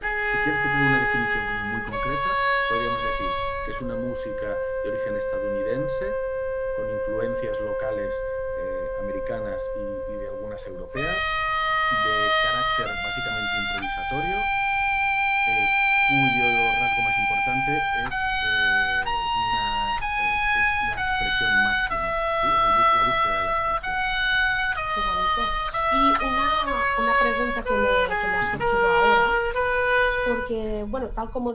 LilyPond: \new Staff \with { instrumentName = "oboe" } { \time 4/4 \tempo 4 = 63 gis'2 cis''2 | c''1~ | c''2.~ c''8 dis''8~ | dis''4. f''4 g''4.~ |
g''2. fis''4 | ais''4 gis''4 fis''4 e''4~ | e''4 fis''4 dis''4 e''8 dis''8 | cis''4 b'8 gis'8 ais'4 b'4 | }